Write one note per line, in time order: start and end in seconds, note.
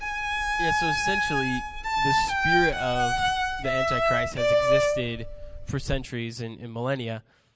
0.00 1.83 G#5
1.83 2.28 A5
2.28 2.72 G5
2.72 3.63 F#5
3.63 4.32 E5
4.36 5.05 D5